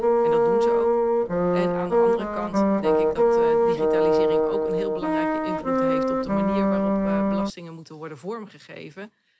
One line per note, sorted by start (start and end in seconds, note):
0.00 1.25 A#3
1.29 1.89 F3
1.89 2.17 A#3
2.17 2.48 G#3
2.52 2.82 G3
2.82 3.13 D#3
3.16 3.76 A#3
3.76 5.00 D#3
5.00 5.62 D#4
5.63 6.25 C4
6.27 7.50 G3